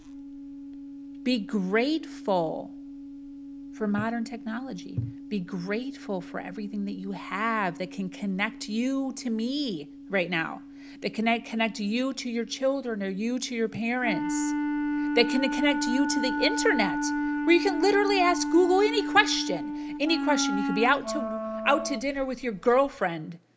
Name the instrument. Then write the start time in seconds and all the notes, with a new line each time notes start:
clarinet
0.00 C#4
14.02 D4
20.02 C#4
21.02 A3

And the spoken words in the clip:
Be grateful for modern technology. Be grateful for everything that you have that can connect you to me right now, that connect connect you to your children or you to your parents that can connect you to the internet where you can literally ask Google any question. Any question. You could be out to out to dinner with your girlfriend